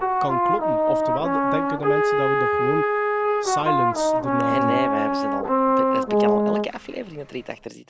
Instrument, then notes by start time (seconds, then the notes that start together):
trombone
0.00 F#4
0.29 F4
0.60 D#4
1.20 C#4
1.83 G#4
3.45 F#4
3.64 F4
3.95 D#4
4.22 C#4
5.47 C4
6.06 G#3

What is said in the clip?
kan kloppen. Oftewel, denken de mensen dat we nog gewoon silence erna Nee, doen. nee, wij zijn al, dat is bekend al elke aflevering dat er iets achter zit.